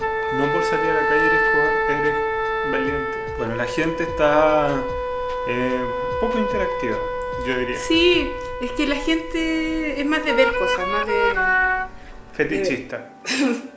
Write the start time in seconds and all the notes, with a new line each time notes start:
0.00 A4
3.50 B4
10.27 A#4
10.52 B4
10.78 C#5
11.07 A#4
11.34 F#4